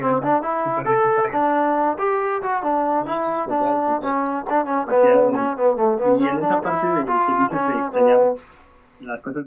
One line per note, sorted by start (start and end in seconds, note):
0.00 0.22 C4
0.23 0.42 D4
0.42 0.85 E4
0.85 1.28 A4
1.32 1.97 D4
1.98 2.42 G4
2.42 2.62 F#4
2.62 3.05 D4
3.05 3.48 E4
3.48 4.01 D4
4.01 4.45 C#4
4.49 4.65 D4
4.65 4.87 C#4
4.89 5.33 B3
5.35 5.56 C#4
5.56 5.76 B3
5.76 5.98 A3
5.98 6.19 B3
6.19 6.41 C#4
6.41 6.62 D4
6.63 7.07 E4
7.07 7.50 F4
7.52 7.92 C#4
7.92 8.35 B3